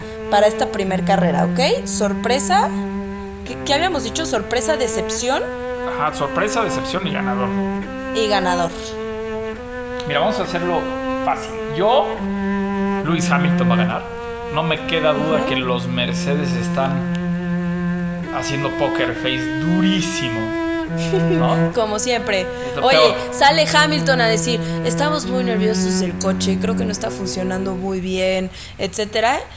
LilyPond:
\new Staff \with { instrumentName = "cello" } { \time 4/4 \tempo 4 = 69 a4 f4 g2 | c4 a4 b4 c'4 | g4 c'4 a4 b4 | c'4 a4 g4 f4 |
ais4 c'4 f2~ | f4 e'4 dis'4 e'4 | e4 b2 e4~ | e4 fis4 fis,4 b,4 | }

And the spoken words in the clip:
para esta primer carrera, ok? Sorpresa. ¿Qué, qué habíamos dicho? Sorpresa, decepción Ajá, sorpresa, decepción y ganador. Y ganador. Mira, vamos a hacerlo fácil. Yo, Luis Hamilton va a ganar. No me queda duda que los Mercedes están haciendo poker face durísimo. ¿No? Como siempre. Oye, peor. sale Hamilton a decir, estamos muy nerviosos del coche, creo que no está funcionando muy bien, etcétera.